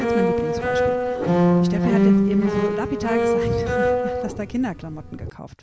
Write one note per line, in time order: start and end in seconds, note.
0.00 0.60 A#3
0.60 1.22 B3
1.26 1.86 F3
1.86 2.45 G3
2.45 3.06 G#3
3.06 3.66 A#3
3.66 4.27 B3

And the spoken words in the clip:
jetzt mein Lieblingsbeispiel. Die Steffi hat jetzt eben so lapidar gesagt, ja, dass da Kinderklamotten gekauft